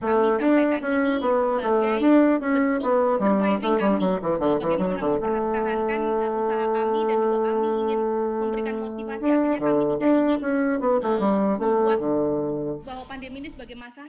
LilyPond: \new Staff \with { instrumentName = "bassoon" } { \time 4/4 \tempo 4 = 150 a4 d'4 cis'4 b4 | a4 d'4 cis'4 b4 | g4 a8 g8 fis8 e8 d8 e8 | fis8 d8 a2.~ |
a1~ | a2. d'4 | d4 d'4 cis'4 b8 a8 | g4 a4 d2 | }